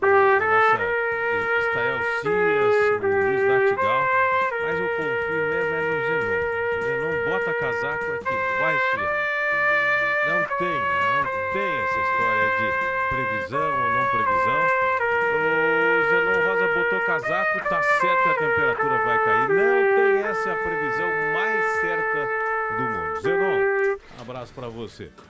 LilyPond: \new Staff \with { instrumentName = "trumpet" } { \time 4/4 \tempo 4 = 80 g'8 a'8 ais'2 gis'4 | g'4 c''4 ais'2~ | ais'2. c''4 | d''2 cis''4 c''4~ |
c''2 cis''4 c''4 | ais'2. dis''8 d''8 | c''8 ais'8 a'4 g'4 a'4~ | a'2. g'4 | }